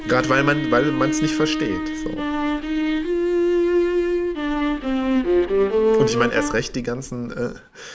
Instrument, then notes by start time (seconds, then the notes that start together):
viola
0.00 D#4
2.17 D4
2.62 D#4
3.04 F4
4.35 D4
4.82 C4
5.24 F3
5.48 G3
5.70 A3
6.10 A#3
6.34 D4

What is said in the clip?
Gerade weil man weil es nicht versteht. So. Und ich meine erst recht die ganzen äh,